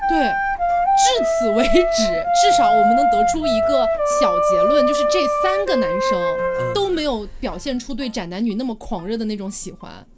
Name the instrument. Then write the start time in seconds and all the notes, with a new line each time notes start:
flute
0.00 G5
0.58 F5
0.84 G5
1.13 E5
2.23 F5
3.40 E5
3.97 D5
5.65 C5